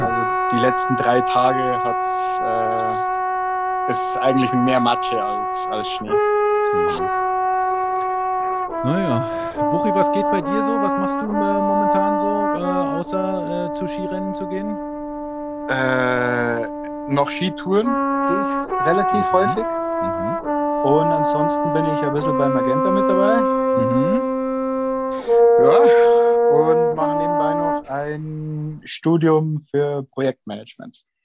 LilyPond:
\new Staff \with { instrumentName = "trombone" } { \time 4/4 \tempo 4 = 69 fis'1~ | fis'2. gis'4 | fis'2 e'4 d'4 | cis'4 d'4. cis'8 d'4~ |
d'1~ | d'8 cis'4 fis'4 e'4 d'8~ | d'4. c'2~ c'8~ | c'4 ais2 d'4 | }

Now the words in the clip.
Also die letzten drei Tage hat's, äh, ist eigentlich mehr Matsche als, als Schnee. Mhm. Naja, Buchi, was geht bei dir so? Was machst du äh, momentan so, äh, außer äh, zu Skirennen zu gehen? Äh, noch Skitouren gehe ich relativ Mhm. häufig. Mhm. Und ansonsten bin ich ein bisschen bei Magenta mit dabei. Mhm. Ja, und mache nebenbei noch ein Studium für Projektmanagement.